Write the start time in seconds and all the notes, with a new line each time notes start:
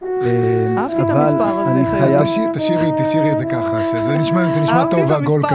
0.01 F#4
0.87 E4
2.56 D#4
3.42 E4